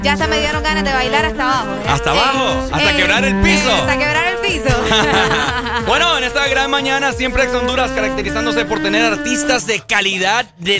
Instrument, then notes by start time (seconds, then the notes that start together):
cello
0.00 G3
0.22 A3
0.46 A#3
0.67 G3
0.90 A3
1.35 D4
1.60 C4
1.81 A#3
2.24 C4
2.72 D4
3.15 G3
3.62 C4
4.06 A#3
4.52 A3
5.43 A#3
7.30 B3
7.77 C4
8.25 D4
8.67 D#4
9.14 D4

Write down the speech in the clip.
Ya hasta me dieron ganas de bailar hasta abajo. ¿verdad? Hasta abajo, hasta quebrar el piso. hasta quebrar el piso. Bueno, en esta gran mañana, siempre Ex Honduras caracterizándose por tener artistas de calidad de